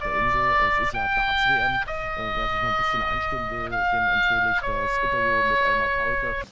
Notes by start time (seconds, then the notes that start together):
0.00 D5
0.93 G5
1.86 D#5
3.70 F5
4.62 C#5